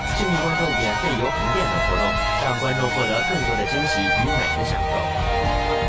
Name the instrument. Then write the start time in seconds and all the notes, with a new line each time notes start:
violin
0.00 F#5
1.24 E5
2.42 F#5
3.65 G5
4.27 F#5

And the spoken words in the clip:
幸运观众免费游横店等活动，让观众获得更多的惊喜与美的享受。